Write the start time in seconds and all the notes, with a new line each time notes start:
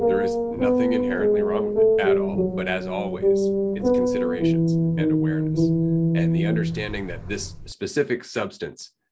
0.00 A#3
0.59 B3
1.18 G#3
1.74 A3
2.03 G3
2.36 F#3
3.21 G3
3.82 B3
4.39 E3
4.96 D#3
5.54 E3